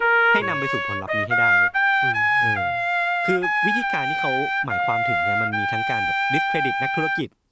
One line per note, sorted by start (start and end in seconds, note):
0.00 0.41 A#4
0.41 1.05 C#5
1.07 1.28 D#5
1.29 1.72 F5
1.73 2.14 G5
2.14 2.56 G#5
2.56 3.41 F5
3.41 3.81 G#5
3.81 4.66 G5
4.69 5.52 F5
5.52 7.21 G5